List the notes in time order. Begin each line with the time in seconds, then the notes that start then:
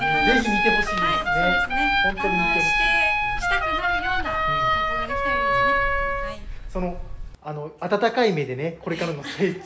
0.00 G5
0.44 G#5
0.86 D#5
1.24 F5
1.69 G5
2.16 G#5
3.41 F5
3.60 D#5
3.81 F5
4.01 F#5
4.24 D#5
5.08 C#5